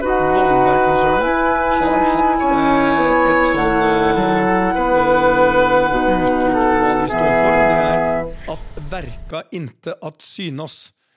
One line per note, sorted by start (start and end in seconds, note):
0.00 1.21 D#4
0.00 1.19 F#4
0.00 2.35 B4
0.00 1.20 F#5
1.20 5.91 E4
1.20 1.79 E4
1.20 3.55 G#5
1.79 2.38 D#4
2.39 2.95 C#4
2.39 4.14 C#5
2.95 3.54 B3
3.55 4.15 A3
3.55 7.08 F#5
4.14 4.74 F#3
4.14 4.73 A4
4.74 5.90 B3
4.74 6.51 B4
5.90 7.07 B2
5.90 7.08 D#4
6.53 7.08 A4
7.08 8.30 E3
7.08 8.26 B3
7.08 8.25 G#4
7.08 8.26 E5